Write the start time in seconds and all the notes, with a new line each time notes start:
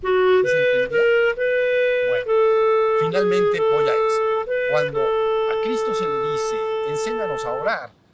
0.02 F#4
0.43 B4
0.90 A#4
1.36 B4
2.26 A4
3.12 G#4
3.56 A4
4.46 B4
4.92 A4